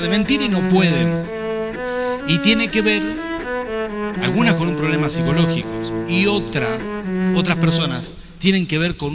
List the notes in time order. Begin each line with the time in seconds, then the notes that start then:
0.00 A3
0.27 G#3
0.51 F#3
0.76 E3
1.26 A3
1.75 B3
2.20 C#4
2.70 D#4
3.17 E4
3.43 B3
3.66 A3
3.90 G#3
4.15 F#3
4.37 E3
4.64 D3
5.12 E3
5.60 A2
6.55 A3
6.81 G#3
7.03 F#3
7.54 E3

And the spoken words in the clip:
de mentir y no pueden. Y tiene que ver, algunas con un problema psicológico y otra, otras personas tienen que ver con